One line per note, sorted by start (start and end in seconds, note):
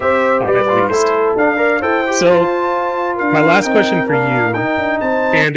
0.00 0.45 C4
0.00 0.67 G4
0.00 0.45 C5
0.00 0.43 E5
0.45 0.88 G3
0.45 0.90 B4
0.45 0.88 D5
0.68 0.91 F4
0.88 1.34 A3
0.88 1.37 E4
0.88 1.58 A4
0.88 1.33 C5
1.36 1.81 D4
1.36 1.57 D4
1.36 1.82 F5
1.57 1.80 A#4
1.57 1.80 D5
1.80 2.27 E4
1.80 2.04 A4
1.80 3.15 C5
1.80 2.25 G5
2.06 2.29 G4
2.25 3.63 F4
2.25 3.20 F4
2.25 3.16 A5
3.15 3.64 D4
3.15 4.97 A#4
3.15 3.62 F5
3.62 4.09 C4
3.62 4.06 D#4
3.62 4.07 G5
4.06 4.54 A#3
4.06 4.52 D4
4.06 4.53 F5
4.53 4.76 D#4
4.53 5.45 D#4
4.53 4.98 G5
4.77 4.99 D4
5.00 5.45 C4
5.00 5.45 C5
5.00 5.45 A5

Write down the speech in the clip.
um, at least. So, my last question for you, and